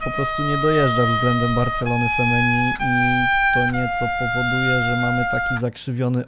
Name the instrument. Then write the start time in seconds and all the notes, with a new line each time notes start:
oboe
0.00 D#5
1.85 G#5
2.79 G5
3.72 F5